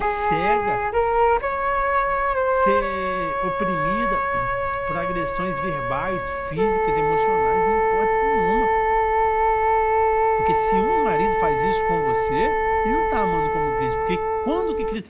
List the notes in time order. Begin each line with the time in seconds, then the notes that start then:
0.00 G#4
0.92 A#4
1.41 C#5
2.35 C5
2.81 C#5
6.56 A4